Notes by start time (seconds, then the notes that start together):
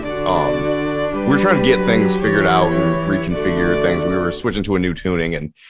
0.00 D3 D4 D5
0.08 F#4
1.12 G3 G4 B4
1.68 F#3
2.20 E3 E4 C#5
3.30 D3 A3 F#4 D5